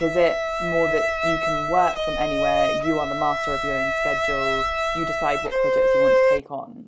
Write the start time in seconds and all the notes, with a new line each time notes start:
0.00 E5
1.95 D#5
2.83 E5
5.51 C5